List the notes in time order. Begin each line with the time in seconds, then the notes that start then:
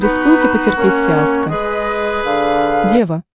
0.00 B3 D#4 F#4 B4
0.76 A#3 C#4 C#5
1.48 G#3 G#4 B4 D#5
2.24 D3 F5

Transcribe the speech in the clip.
рискуете потерпеть фиаско. Дева,